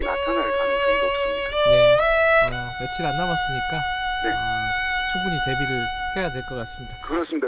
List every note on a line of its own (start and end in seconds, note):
0.02 1.51 C#5
1.51 1.99 D5
1.99 2.50 E5
2.51 7.18 F#5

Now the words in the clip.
나타날 가능성이 높습니다. 네. 어, 며칠 안 남았으니까 네. 어, 충분히 대비를 해야 될것 같습니다. 그렇습니다.